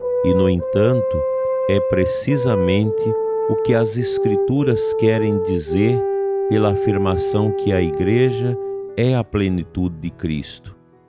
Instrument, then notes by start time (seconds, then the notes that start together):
horn
0.00 B4
0.58 C5
2.27 B4
2.82 A4
3.97 G4
4.55 A4
5.66 G4